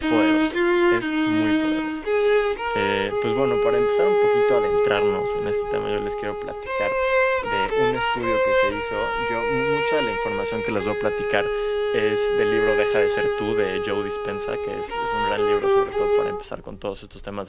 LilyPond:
\new Staff \with { instrumentName = "violin" } { \time 4/4 \tempo 4 = 117 dis'4 f'4 dis'2 | gis'4 ais'4 gis'2~ | gis'1~ | gis'4 c''4. ais'8 a'8 ais'8 |
c''4 ais'2.~ | ais'4 gis'2.~ | gis'1~ | gis'4 ais'4 gis'8 g'8 gis'4 | }